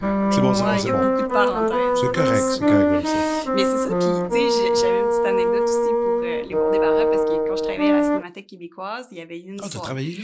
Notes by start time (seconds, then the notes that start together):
0.01 G3
0.85 C4
1.28 B3
1.54 A3
1.70 B3
2.14 C4
2.60 D4
3.02 D#4
3.45 C4
3.88 F3
4.29 A#3
6.51 D#3
7.77 D4